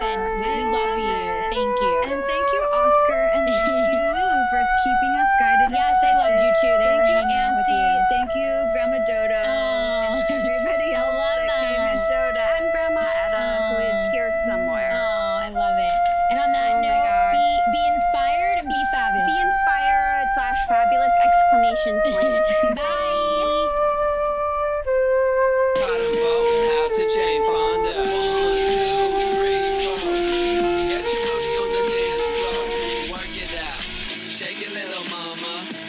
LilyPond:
\new Staff \with { instrumentName = "flute" } { \time 4/4 \tempo 4 = 58 a'4. b'8 cis''8 d''8 e''4 | fis''4 g''8 fis''8 e''4 fis''4 | e''1~ | e''2. f''4~ |
f''2 g''2 | f''4 dis''4 d''2 | c''4 ais'4 a'4 g'4~ | g'4 f'4 ais'2 | }